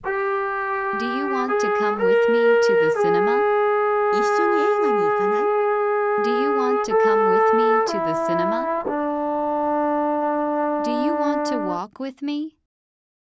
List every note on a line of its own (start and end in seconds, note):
0.04 1.48 G4
1.48 1.97 G#4
1.99 2.95 A#4
2.95 6.88 G#4
6.89 7.87 A4
7.87 8.85 E4
8.87 11.79 D4